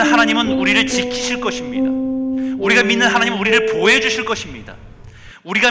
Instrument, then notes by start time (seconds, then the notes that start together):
tuba
0.00 D4
0.45 C4
0.90 B3
1.74 C4
2.58 G3
3.44 A3